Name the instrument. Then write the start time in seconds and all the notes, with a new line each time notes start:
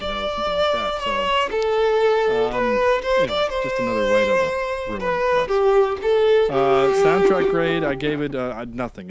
violin
0.00 D5
0.99 C#5
1.50 A4
2.51 B4
3.02 C5
3.27 D5
3.49 C5
5.00 B4
5.47 G4
6.02 A4
6.51 G4